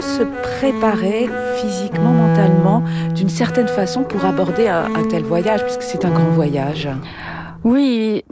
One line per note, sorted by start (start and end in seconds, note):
0.00 0.32 C#4
0.32 0.63 B3
0.63 1.27 A3
1.28 1.92 B3
1.92 3.48 E3
3.48 4.12 B3
4.15 4.47 C#4
4.48 4.78 B3
4.78 5.41 A3
5.41 6.05 B3
6.06 6.70 E3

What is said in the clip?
se préparer physiquement, mentalement, d'une certaine façon pour aborder un tel voyage, puisque c'est un grand voyage? Oui,